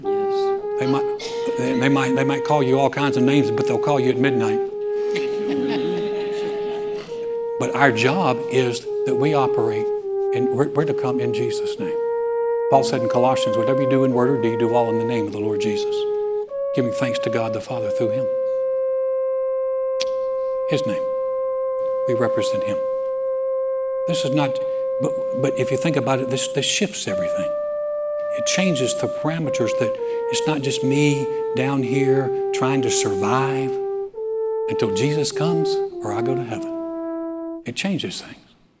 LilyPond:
\new Staff \with { instrumentName = "horn" } { \time 4/4 \tempo 4 = 51 g'8 gis'8 ais'4. gis'4 g'8 | gis'2 ais'4. gis'8~ | gis'8 g'8 gis'4 ais'4 c''4 | ais'4 gis'4 cis''4 c''4~ |
c''1~ | c''2. d''4~ | d''4 c''8 ais'8 a'4 g'4~ | g'4 a'4 g'8 f'8 e'4 | }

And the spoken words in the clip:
Yes. They might, they, they might, they might call you all kinds of names, but they'll call you at midnight. But our job is that we operate and we're, we're to come in Jesus' name. Paul said in Colossians, whatever you do in word or deed, you do all in the name of the Lord Jesus. Giving thanks to God the Father through him. His name. We represent him. This is not, but, but if you think about it, this, this shifts everything. It changes the parameters that it's not just me down here trying to survive until Jesus comes or I go to heaven. It changes things.